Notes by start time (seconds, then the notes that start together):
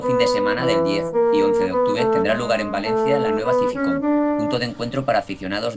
0.00 B3
0.57 E3
1.12 A#3
1.70 B3
1.96 A3
2.28 G#3
2.83 A3
3.42 B3
3.73 C#4
4.00 D4